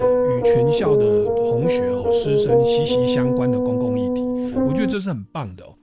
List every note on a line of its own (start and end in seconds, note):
0.00 0.40 B3
0.40 0.81 A#3
0.83 1.24 G#3
1.24 1.62 A#3
1.62 2.03 B3
2.03 2.24 A#3
2.24 2.44 G#3
2.48 2.87 A#3
2.87 4.52 B3
4.55 4.93 C4